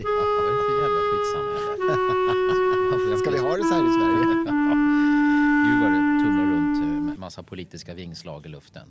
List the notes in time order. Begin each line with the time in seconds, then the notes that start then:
0.02 G#4
1.77 F#4
3.58 E4
4.45 D4